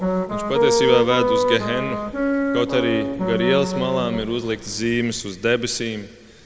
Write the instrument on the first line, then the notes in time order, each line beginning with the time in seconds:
bassoon
0.00 F#3
0.28 G#3
0.53 A#3
1.08 B3
1.58 G#3
2.12 C#4
2.67 C#3
3.18 F#3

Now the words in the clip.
viņš patiesībā ved uz Gehenu. Kaut arī gar ielas malām ir uzliktas zīmes uz debesīm,